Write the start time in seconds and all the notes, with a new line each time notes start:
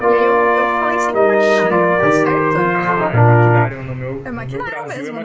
0.00 A#3 F4 A#4 D5
1.13 G3 D#4 D#5
1.69 F3 F4 D5
1.99 D#3 G4
2.25 C5
2.54 F3 F4
2.85 A4
2.98 D#4
3.12 A#2 D4 F4 A#4